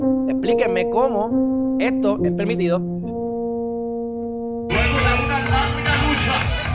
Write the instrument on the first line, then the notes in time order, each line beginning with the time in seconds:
tuba
0.00 C4
0.45 A#3
1.30 C4
2.19 F3
3.02 A#3